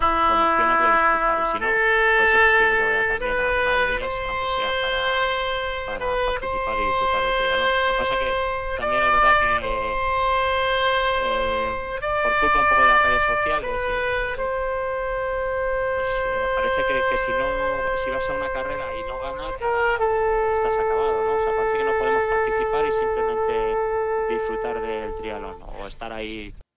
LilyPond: \new Staff \with { instrumentName = "oboe" } { \time 4/4 \tempo 4 = 75 e'2 a'2 | b'4 c''2~ c''8 b'8 | c''2. d''4 | c''2. d''4~ |
d''4 b'4 c''2~ | c''1~ | c''8 ais'8 a'2.~ | a'1 | }